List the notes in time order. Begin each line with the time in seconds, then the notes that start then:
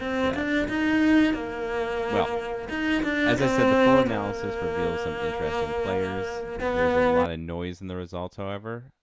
0.00 C4
0.34 D4
0.68 D#4
1.33 A#3
2.69 D#4
3.03 D4
3.40 C4
4.06 A#3
6.60 B3